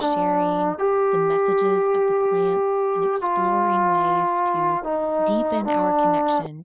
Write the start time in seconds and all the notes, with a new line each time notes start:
0.00 D4
0.78 G4
3.21 F4
4.83 D#4
5.64 D4